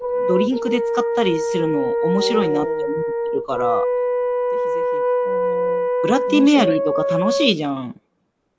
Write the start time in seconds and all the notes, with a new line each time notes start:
0.00 B4
0.51 A#4
3.50 B4
6.51 C#5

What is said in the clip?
ドリンクで使ったりするの面白いなって思ってるから、ぜひぜひ。ブラッディメアリーとか楽しいじゃん。